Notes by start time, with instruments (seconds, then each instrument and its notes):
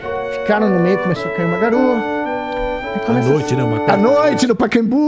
0.00 tuba A#3, trombone F#4, horn C#5, trumpet F#5
0.56 tuba B3, horn B4, trumpet D5
1.13 tuba C#4, trombone E4, horn A4, trumpet E5
1.71 trombone D4, tuba D4, trumpet F#5
2.24 tuba B3, horn B4, trumpet G5
2.81 tuba C#4, trombone E4, horn A4
3.37 tuba D4, trombone D4, trumpet F#5